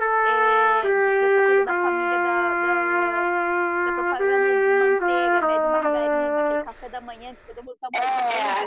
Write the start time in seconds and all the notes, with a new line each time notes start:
0.00 A4
0.84 G4
1.68 F4
4.19 G4
5.00 F4
5.42 D#4
5.83 D4